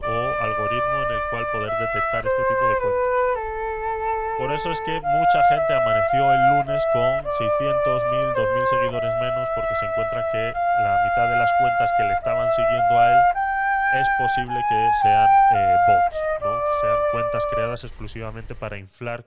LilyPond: \new Staff \with { instrumentName = "flute" } { \time 4/4 \tempo 4 = 108 d''2. e''4 | c''4 b'4 a'2~ | a'4 f''4 e''4 f''4 | e''4 d''2 c''4 |
e''2. f''4~ | f''2 e''4 f''4 | g''2 gis''4 g''4 | f''4 dis''8 d''2~ d''8 | }